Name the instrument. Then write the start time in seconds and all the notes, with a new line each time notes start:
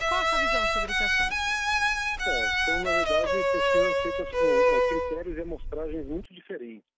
violin
0.00 E5
0.88 F#5
1.30 G#5
2.19 F#5
2.85 E5
3.05 D#5
3.26 C#5
4.32 B4